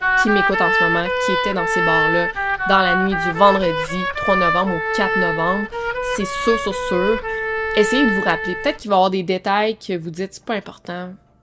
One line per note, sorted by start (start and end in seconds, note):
0.00 0.26 F#4
0.26 0.52 G4
0.52 1.03 A4
1.03 1.55 B4
1.56 2.33 A4
2.34 2.57 G4
2.57 3.09 F#4
3.11 3.34 G4
3.34 3.59 A4
3.61 3.87 B4
3.87 4.13 C#5
4.14 4.65 D5
4.65 5.68 A4
5.72 5.94 A#4
5.94 6.18 B4
6.18 6.70 C#5
6.71 7.22 B4
7.22 8.77 A4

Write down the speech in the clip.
qui m'écoute en ce moment, qui était dans ces bars-là dans la nuit du vendredi 3 novembre au 4 novembre. C'est sûr, sûr, sûr. Essayez de vous rappeler. Peut-être qu'il va y avoir des détails que vous dites, c'est pas important,